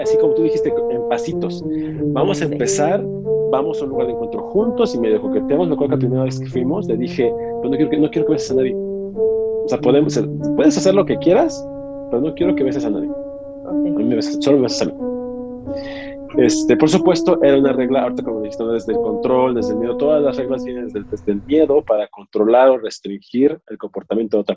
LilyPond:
\new Staff \with { instrumentName = "tuba" } { \time 4/4 \tempo 4 = 92 a4 ais4 f8 dis8 d4 | g4 a4 ais4 b4 | c'4 c4 f4 ais4~ | ais8 a8 g4 a4 d4 |
d'4 cis'2 d'4 | cis'4 d'4. cis'8 b4 | cis'4 dis'4 e'4 b4 | cis'4 ais4 b2 | }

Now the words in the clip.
así como tú dijiste, en pasitos. Vamos a empezar, vamos a un lugar de encuentro juntos y medio coqueteamos. Me acuerdo que la primera vez que fuimos, le dije, pues no quiero que, no quiero que beses a nadie. O sea, podemos, puedes hacer lo que quieras, pero no quiero que beses a nadie. A mí me solo me besas a mí. Este, por supuesto, era una regla, ahorita como dijiste, desde el control, desde el miedo, todas las reglas vienen desde, el miedo para controlar o restringir el comportamiento de otra